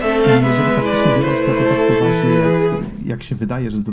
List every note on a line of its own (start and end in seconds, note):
0.00 0.41 A3
0.00 0.41 C4
0.00 0.42 A4
0.00 0.20 E5
0.22 0.41 F5
0.41 1.21 G#3
0.41 0.80 B3
0.41 1.62 B4
0.41 0.81 E5
0.80 2.80 E4
0.80 1.21 D5
1.21 2.02 A3
1.21 2.01 C5
1.62 2.42 A4
2.02 2.82 E3
2.02 2.82 B4
2.42 2.82 G#4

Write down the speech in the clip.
i jeżeli faktycznie biorą się za to tak poważnie, jak, jak się wydaje, że do